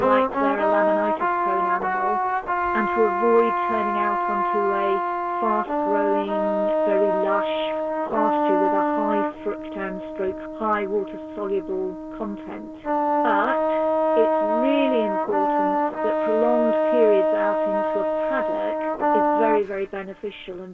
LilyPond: \new Staff \with { instrumentName = "trombone" } { \time 4/4 \tempo 4 = 98 c'8 cis'8 dis'4 f'4 fis'4 | f'1~ | f'4~ f'16 d'4 dis'4.~ dis'16~ | dis'4~ dis'16 d'2 dis'8.~ |
dis'1~ | dis'4 d'4 dis'2~ | dis'4 d'4 dis'2~ | dis'2. d'4 | }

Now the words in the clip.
like they're a laminitis prone animal and to avoid turning out onto a fast growing, very lush pasture with a high fructan stroke, high water soluble content. But it's really important that prolonged periods out into a paddock is very, very beneficial, and